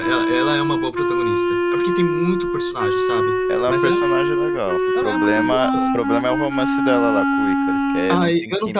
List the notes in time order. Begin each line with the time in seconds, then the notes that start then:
0.00 E4
0.93 F4
2.76 F#4
3.66 F4
4.66 F#4
5.07 D#4
5.54 C4
5.99 C#4
6.24 D#4
6.47 C#4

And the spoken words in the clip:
Ela, ela é uma boa protagonista. É porque tem muito personagem, sabe? Ela é um Mas ela- personagem legal. O é problema, boa. o problema é o romance dela lá com o Icarus. Que é, Ai, tem eu não química.